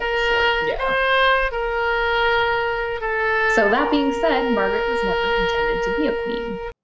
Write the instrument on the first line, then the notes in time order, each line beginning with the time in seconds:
oboe
0.00 A#4
0.78 C5
1.51 A#4
3.00 A4
3.76 A#4